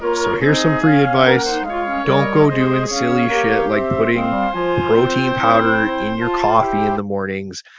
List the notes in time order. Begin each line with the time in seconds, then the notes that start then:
0.00 A#3 F4 A#4 C#5
0.39 C4 D#4 G#4 D#5
0.82 C#4 F5
1.23 A#3 A#4 F#5
1.44 D#4 C5
1.61 G#3 F5
1.68 F4 C#5
1.87 C#4
2.05 G3 A#4 D#5
2.47 G#3 G#4 C5
2.87 C#4 C#5 F5
3.28 A#3 G4
3.70 C4 C5 E5
4.10 G#3 C4 F5
4.30 G3
4.52 F3 F4 G#5
4.94 C4 G5
5.39 E4
6.17 F4 A5
6.57 E4 G4 G5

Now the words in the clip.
So here's some free advice. Don't go doing silly shit like putting protein powder in your coffee in the mornings